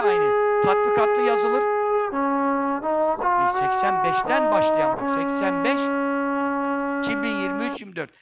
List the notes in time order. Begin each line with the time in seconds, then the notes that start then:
0.00 G#4
2.11 C#4
2.82 D#4
3.21 F4
3.54 F#4
4.26 D#4
4.98 C#4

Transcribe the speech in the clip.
aynı. Tatbikatlı yazılır. 85'ten e, başlayan bak, 85 2023-24.